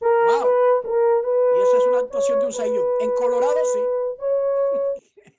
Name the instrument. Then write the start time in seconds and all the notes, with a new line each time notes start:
horn
0.01 A#4
0.40 B4
0.84 A#4
1.23 B4
2.10 C#5
2.52 B4
4.19 C#5